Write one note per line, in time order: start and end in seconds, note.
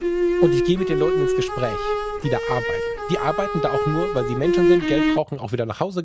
0.01 0.75 F4
0.75 1.47 F#4
1.47 2.22 G#4
2.24 2.97 A#4
2.97 4.43 G#4
4.43 4.80 F4
4.81 5.18 D#4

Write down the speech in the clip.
und ich gehe mit den Leuten ins Gespräch die da arbeiten. Die arbeiten da auch nur, weil sie Menschen sind, Geld brauchen, auch wieder nach Hause